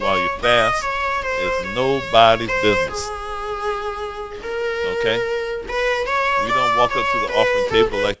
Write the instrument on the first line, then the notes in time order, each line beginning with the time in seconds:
viola
0.00 C#5
0.42 D#5
0.81 C#5
1.22 C5
1.64 C#5
2.48 C5
2.88 G#4
4.42 A#4
5.68 B4
6.06 C#5
6.47 D5
6.89 C#5
7.28 B4
7.70 A4
7.92 B4